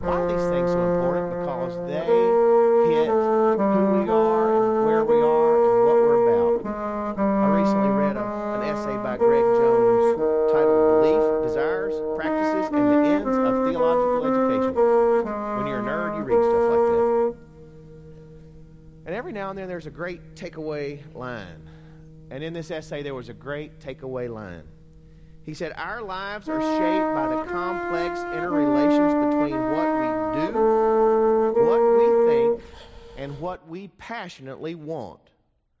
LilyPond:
\new Staff \with { instrumentName = "bassoon" } { \time 4/4 \tempo 4 = 59 f2 ais4 a8 g8 | a4 ais4. gis8 g4 | gis4 ais4 dis2 | dis'8 d'8 c'8 b8 c'8 ais8 gis4 |
ais4 dis2.~ | dis1~ | dis2 dis'4 f'4 | d'4 dis'4 a4 ais4 | }